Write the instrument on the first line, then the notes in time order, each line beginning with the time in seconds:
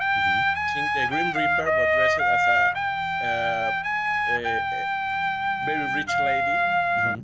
trumpet
0.00 G5
0.55 G#5
1.11 G5
1.34 F5
1.65 D#5
2.18 F5
2.74 G5
3.83 G#5
4.43 G5
6.07 F5